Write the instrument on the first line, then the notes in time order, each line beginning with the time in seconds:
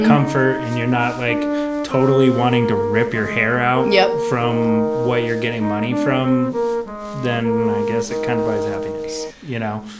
bassoon
0.00 D#4
1.27 D4
1.89 C4
2.48 A#3
3.12 G#3
3.73 A#3
4.39 D#3
5.59 D#4
5.89 D4
6.21 C4
6.52 A#3
6.85 G#3
7.42 A#3
8.07 D#3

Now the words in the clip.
got comfort, and you're not like totally wanting to rip your hair out Yep. from what you're getting money from, then I guess it kind of buys happiness, you know?